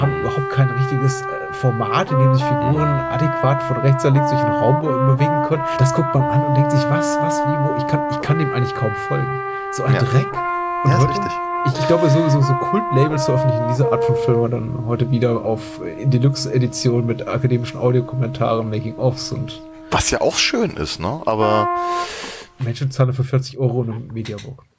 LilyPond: \new Staff \with { instrumentName = "trombone" } { \time 4/4 \tempo 4 = 87 g'2. c'8 d'8 | e'2 d'4 c'8 d'8 | e'4 d'2. | g'2. f'4~ |
f'4 dis'4 f'4 dis'4 | ais4 dis'2.~ | dis'1~ | dis'2. f'4 | }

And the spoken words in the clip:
haben überhaupt kein richtiges äh, Format, in dem sich Figuren adäquat von rechts nach links durch den Raum be bewegen können. Das guckt man an und denkt sich, was, was, wie, wo? Ich kann, ich kann dem eigentlich kaum folgen. So ein Ja. Dreck. Und Ja, ist richtig. Ich, ich glaube, so, so, so Kult-Labels veröffentlichen diese Art von Filmen dann heute wieder auf in Deluxe-Edition mit akademischen Audiokommentaren, Making-ofs und Was ja auch schön ist, ne? Aber Menschen zahlen für 40 Euro in einem Mediabook.